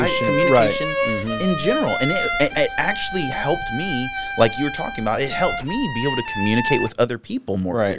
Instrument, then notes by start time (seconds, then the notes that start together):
violin
0.01 C5
0.61 C#5
1.26 D#5
1.86 F5
2.49 G5
5.29 F5
5.66 A#5
6.25 A5